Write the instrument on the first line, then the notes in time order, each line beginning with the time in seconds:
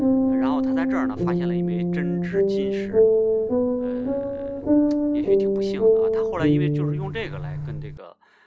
tuba
0.00 C4
1.19 F3
2.32 G3
2.92 A3
3.49 B3
4.05 C#4
4.66 D4
5.26 G3
5.78 A3
6.40 D3